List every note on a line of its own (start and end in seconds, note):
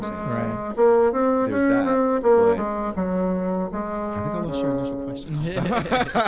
0.00 0.74 G#3
0.76 1.12 A#3
1.12 1.49 C4
1.49 1.84 C#4
1.84 2.21 C4
2.22 2.55 A#3
2.55 2.92 G#3
2.95 3.69 F#3
3.71 4.45 G#3
4.45 5.20 C#3